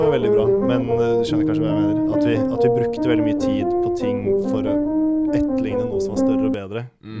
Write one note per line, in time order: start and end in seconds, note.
0.00 0.20 A#3
0.21 0.42 G#3
0.43 0.61 G3
0.61 0.82 C4
0.88 1.27 A#3
1.27 1.68 D#3
1.68 2.10 D#4
2.12 2.33 D4
2.35 2.55 C4
2.55 2.97 A#3
2.97 3.17 D#4
3.17 3.38 D4
3.39 3.60 C4
3.60 4.00 F4
4.00 4.21 B3
4.24 4.44 G3
4.44 4.65 C4
4.66 4.85 D4
4.85 5.27 D#4
5.27 5.48 D4
5.48 5.69 C4
5.70 5.90 B3
5.90 6.11 G3
6.15 6.54 C4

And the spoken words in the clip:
veldig bra. Men du skjønner kanskje hva jeg mener. At vi, at vi brukte veldig mye tid på ting for å etterligne noe som var større og bedre, Mm.